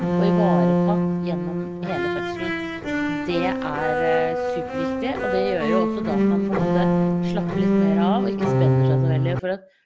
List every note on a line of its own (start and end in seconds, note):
0.00 1.87 F3
1.89 2.35 F4
2.35 2.82 E4
2.84 3.29 D4
3.29 3.75 C4
3.76 4.68 B3
4.68 5.15 C4
5.18 5.60 B3
5.60 6.06 A3
6.07 6.54 G3
6.57 7.50 F3
7.52 8.44 G3
8.44 9.37 C3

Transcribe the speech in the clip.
og ivaretatt gjennom hele fødselen. Det er eh, superviktig, og det gjør jo også da at man på en måte slapper litt mer av og ikke spenner seg så veldig. For at